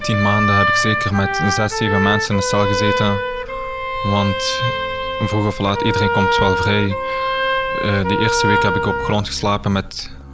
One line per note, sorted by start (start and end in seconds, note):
0.00 1.12 D5
1.12 1.69 G4
1.70 2.28 A4
2.30 3.46 B4
3.47 5.74 C5
5.74 6.89 A#4
6.89 8.03 C5
8.03 9.19 A#4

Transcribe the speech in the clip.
tien maanden heb ik zeker met zes, zeven mensen in de cel gezeten. Want vroeg of laat, iedereen komt wel vrij. Uh, die eerste week heb ik op grond geslapen met,